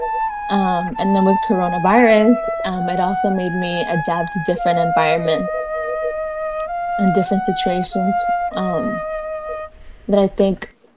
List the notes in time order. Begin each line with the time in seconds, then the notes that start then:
0.00 A5
0.29 G#5
0.94 A5
1.50 G#5
2.09 E5
2.75 F#5
3.33 G#5
4.56 F5
5.16 D#5
6.67 F5
7.24 F#5
7.91 F5
8.50 D#5